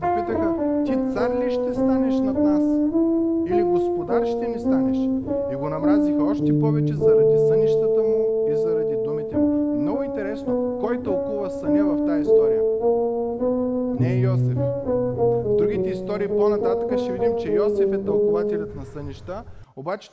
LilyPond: \new Staff \with { instrumentName = "tuba" } { \time 4/4 \tempo 4 = 103 f'8 e'8 d'8 c'8 b4 c'4 | d'4 e'4 f'4 ais4 | c'4 cis'4 d'4 d4 | a1 |
d'4 cis'4 b4 cis'4 | d'4 a4 ais4 b4 | b,4 cis'8 b8 ais8 gis8 fis4 | gis8 ais8 b8 ais8 gis8 g8 gis4 | }